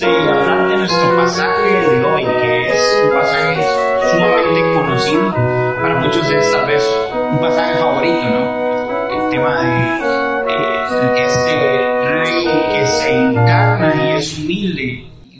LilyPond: <<
  \new Staff \with { instrumentName = "trumpet" } { \time 4/4 \tempo 4 = 135 ais'2 gis''8 fis'8 cis''4~ | cis''4 dis''2 f''4 | fis''8 e''8 dis''4 cis''2 | b'2 e''4 fis''4~ |
fis''1~ | fis''4. gis''4 fis''4 e''8~ | e''8 dis''2.~ dis''8 | fis''2 f''4 dis''4 | }
  \new Staff \with { instrumentName = "horn" } { \time 4/4 f'4 fis'4 b'4 ais'4~ | ais'4 fis'4 b'4. ais'16 b'16 | cis''4. b'4. ais'4 | fis'4 gis'8 a'8 b'4 cis''4 |
b'1~ | b'2~ b'8 cis''4.~ | cis''8 b'2.~ b'8~ | b'4 ais'4. gis'8 fis'4 | }
  \new Staff \with { instrumentName = "trombone" } { \time 4/4 cis'2 f'4 fis'4~ | fis'4 dis'4 gis'2 | fis'4. gis'16 a'16 gis'4 fis'8 e'8 | dis'4 e'2. |
dis'1 | e'8 fis'8 dis'8 e'4 cis'4 fis'8~ | fis'1 | dis'2 d'4 dis'4 | }
  \new Staff \with { instrumentName = "tuba" } { \time 4/4 ais8 gis8 fis4 f4 fis8 gis8 | ais8 fis8 b8 ais8 b8 gis8 cis'4 | ais4 b4 e4 fis4 | b,4 e8 fis8 gis4 a4 |
b1 | cis'8 dis'8 b8 e'4 ais4.~ | ais8 b2.~ b8 | ais8 gis8 ais4 ais,4 dis4 | }
>>